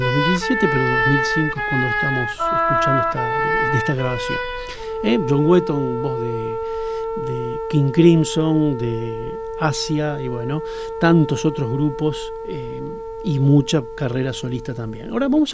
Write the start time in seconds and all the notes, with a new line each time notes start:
0.00 B4
0.41 A4
1.56 G#4
2.38 E4
3.15 A4
3.97 B4
4.76 A4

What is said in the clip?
el 2017, pero 2005 es cuando estamos escuchando esta, de, esta grabación. Eh, John Wetton, voz de, de, King Crimson, de Asia y bueno, tantos otros grupos. Eh, y mucha carrera solista también. Ahora vamos